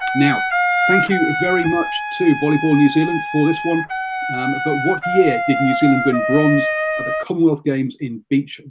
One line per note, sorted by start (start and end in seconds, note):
0.00 0.51 F#5
0.51 1.06 F5
1.10 1.63 F#5
1.63 3.85 G#5
3.88 4.99 F#5
5.02 6.12 F5
6.12 7.23 D#5